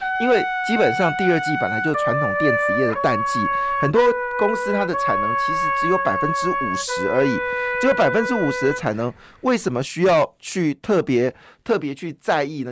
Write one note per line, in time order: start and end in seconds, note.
0.00 1.93 F#5
1.93 2.92 D5
2.94 3.92 C#5
3.94 4.91 B4
4.91 6.87 C#5
6.87 8.84 B4